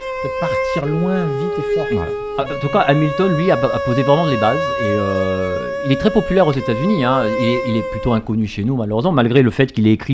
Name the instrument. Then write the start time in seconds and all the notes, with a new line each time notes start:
violin
0.00 C5
0.83 G#4
2.45 C#5
6.58 C5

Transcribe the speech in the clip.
de partir loin, vite et fort. Voilà. Ah, En tout cas, Hamilton, lui, a, a posé vraiment les bases. Et euh, il est très populaire aux États-Unis. hein. Il, est, il est plutôt inconnu chez nous, malheureusement, malgré le fait qu'il ait écrit